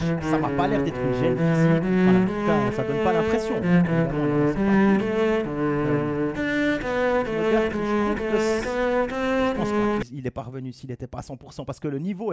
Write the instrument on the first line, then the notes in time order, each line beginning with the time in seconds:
cello
0.00 E3
0.21 D#3
0.45 C#3
0.91 B2
1.36 E3
1.81 F#3
2.27 G#3
2.71 A3
3.62 F3
3.87 E3
4.10 D3
4.55 G3
5.00 A3
5.44 D3
6.35 D4
6.81 B3
7.25 A3
7.71 G#3
8.17 A3
8.63 B3
9.10 C4
9.55 G#3